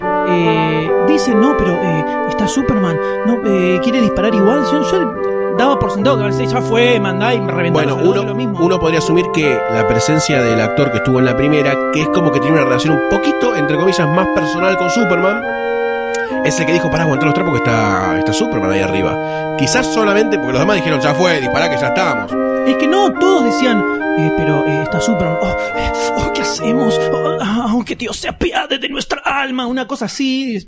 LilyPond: <<
  \new Staff \with { instrumentName = "trumpet" } { \time 4/4 \tempo 4 = 70 d''1 | e''8 d''2~ d''8 c''4~ | c''2. f''4~ | f''4 e''4 d''4 g''4 |
gis''4 f''4 g''4 gis''4 | f''4 g''2. | gis''4 g''8 f''8 dis''4 f''4 | g''4 f''2 dis''4 | }
  \new Staff \with { instrumentName = "horn" } { \time 4/4 a'4 g'4. a'8 b'4 | c''2 b'4 g'4~ | g'2 a'4 c''4 | d''4 c''4 b'4 c''4~ |
c''4 cis''2 c''4 | ais'1 | c''4 d''4 c''4 ais'8 gis'8 | g'4 c''4 ais'8 gis'8 g'4 | }
  \new Staff \with { instrumentName = "trombone" } { \time 4/4 d'8 a8 b8 c'8 d'4 g'4~ | g'4 a'4 g'8 f'8 e'4~ | e'2 f'4 a'4 | g'2 f'4 g'4 |
f'4. gis'8 ais'4 dis'4 | f'4 dis'2.~ | dis'4 d'4 g'4 f'4 | dis'2 d'4 ais4 | }
  \new Staff \with { instrumentName = "tuba" } { \time 4/4 fis4 g8 a8 b4 g4 | c'4 f4 g4 c4~ | c2 f8 g8 a4 | b4 c'4 d'4 e'4 |
f'8 dis'8 cis'4 ais4 c'4 | d'4 dis'4 dis4 dis'8 d'8 | c'4 b4 c'4 d'4 | dis'4 gis4 ais4 dis4 | }
>>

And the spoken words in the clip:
eh, dicen, no, pero eh, está Superman, no eh, quiere disparar igual. Yo, yo daba por sentado que ya fue, mandá y me reventaron Bueno, uno, lo mismo. uno podría asumir que la presencia del actor que estuvo en la primera, que es como que tiene una relación un poquito, entre comillas, más personal con Superman, es el que dijo, para aguantar los trapos que está, está Superman ahí arriba. Quizás solamente porque los demás dijeron, ya fue, dispará que ya estábamos. Es que no, todos decían, eh, pero eh, está Superman, oh, oh, ¿qué hacemos? Oh, ah, aunque Dios se apiade de nuestra alma, una cosa así.